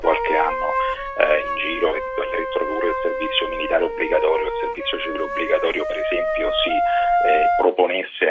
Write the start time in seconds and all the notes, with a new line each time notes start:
0.03 A#4
0.47 C5
0.95 C#5
1.90 C5
3.79 A#4
4.78 C#5
5.74 D#5
6.68 F5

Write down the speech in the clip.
qualche anno eh, in giro, che bisogna introdurre il servizio militare obbligatorio, il servizio civile obbligatorio per esempio, si eh, proponesse